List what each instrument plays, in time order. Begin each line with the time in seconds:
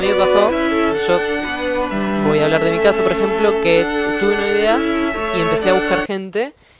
0.00 cello B3, viola F#4, violin B4 D5
0.47 cello C#4, viola E4, violin E5
0.69 violin A4
0.93 cello D4, viola D4, violin F#5
1.43 cello B3, violin B4
1.89 cello G3, violin E5
2.33 cello A3, viola C#4, violin A4
3.74 cello D4, viola D4, violin F#5
4.66 cello C#4, viola E4, violin E5
5.11 cello A3, viola A4, violin C#5
5.60 cello D4, violin D5 F#5
5.86 violin C#5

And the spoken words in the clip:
mí me pasó, yo voy a hablar de mi caso, por ejemplo, que tuve una idea y empecé a buscar gente